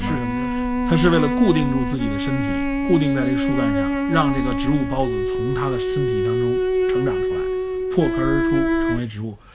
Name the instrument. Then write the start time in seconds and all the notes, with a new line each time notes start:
viola
0.00 B3
1.98 C#4
5.01 F#4
7.99 E4